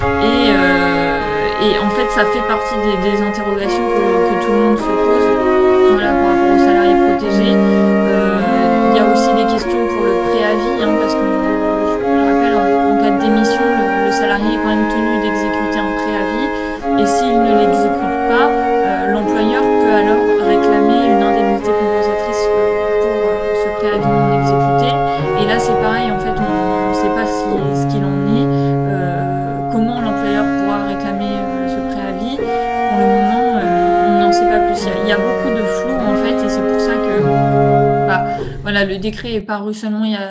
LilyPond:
<<
  \new Staff \with { instrumentName = "flute" } { \time 4/4 \tempo 4 = 50 f''4 dis''2 cis''4 | dis''4 f''4 dis''4 f''4 | cis''4 dis''4 f''4 g''4 | gis''2 f''4 fis''4 |
gis''4 f''4 dis''2 | f''4 fis''2 f''4~ | f''2. fis''4 | f''4 dis''2 f''4 | }
  \new Staff \with { instrumentName = "viola" } { \time 4/4 cis''4 c''2 ais'4 | gis'8 fis'8 f'4 ais'4 c''4 | ais'4. gis'4. ais'4 | c''2 gis'4 ais'4 |
gis'4. ais'8 c''2 | cis''2 c''4 gis'4~ | gis'2. ais'4 | f'4 ais'4 gis'2 | }
  \new Staff \with { instrumentName = "saxophone" } { \time 4/4 gis'2. f'4 | dis'4 cis'2 c'4 | f'4 dis'4 cis'2 | dis'2 cis'2 |
dis'4 f'8 g'8 gis'2~ | gis'4 fis'4 dis'4 cis'4~ | cis'1~ | cis'2 c'4 gis4 | }
  \new Staff \with { instrumentName = "double bass" } { \time 4/4 cis'4 gis2 ais4 | c'4 cis'4 g4 a4 | ais4 c'4 cis'4 ais4 | gis2 cis'8 c'8 ais4 |
c'4 cis'4 gis2 | cis4 dis4 gis4 cis4~ | cis4 cis'4 c'4 ais4 | gis4 fis4 gis4 cis4 | }
>>